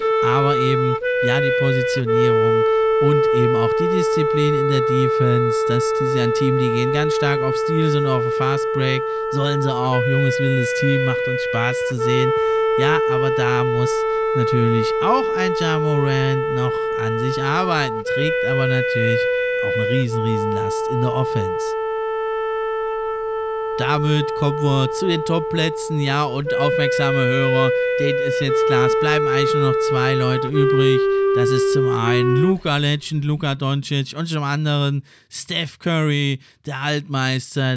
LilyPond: \new Staff \with { instrumentName = "clarinet" } { \time 4/4 \tempo 4 = 59 a'4 b'4 a'2~ | a'1~ | a'4.~ a'16 b'2 a'16~ | a'1~ |
a'4.~ a'16 b'2 a'16~ | a'1~ | a'2 b'2 | a'2 g'4. fis'8 | }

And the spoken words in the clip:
Aber eben, ja, die Positionierung und eben auch die Disziplin in der Defense. Das ist ja ein Team, die gehen ganz stark auf Steals und auf Fast Break. Sollen sie auch. Junges, wildes Team, macht uns Spaß zu sehen. Ja, aber da muss natürlich auch ein Jamorand noch an sich arbeiten. Trägt aber natürlich auch eine riesen, riesen Last in der Offense damit kommen wir zu den Top-Plätzen, ja, und aufmerksame Hörer, denen ist jetzt klar, es bleiben eigentlich nur noch zwei Leute übrig. Das ist zum einen Luca Legend, Luca Doncic und zum anderen Steph Curry, der Altmeister,